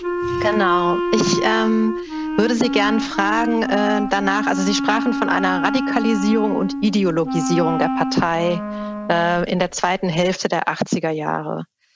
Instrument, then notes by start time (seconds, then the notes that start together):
clarinet
0.00 F4
2.06 D#4
2.55 C#4
3.09 D#4
3.59 C4
4.13 C#4
7.22 C4
8.31 G#3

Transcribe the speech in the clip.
Genau. Ich ähm, würde Sie gern fragen äh, danach, also Sie sprachen von einer Radikalisierung und Ideologisierung der Partei äh, in der zweiten Hälfte der 80er Jahre.